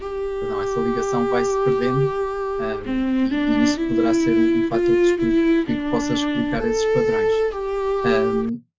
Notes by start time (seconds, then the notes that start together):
0.00 G4
2.85 C4
3.31 D4
3.77 E4
4.72 F4
5.18 E4
5.66 D4
6.58 A4
7.51 G4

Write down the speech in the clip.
perdão, essa ligação vai se perdendo um, e, e, isso poderá ser um, um fator que, que, possa explicar esses padrões. Um,